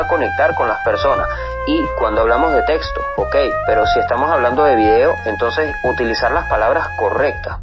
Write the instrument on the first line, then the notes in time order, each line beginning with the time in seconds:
flute
0.00 G5
0.90 D5
1.36 C5
2.25 F5
2.73 C#5
3.19 D#5
3.63 F5
4.10 G#5
4.56 G5
4.98 G#5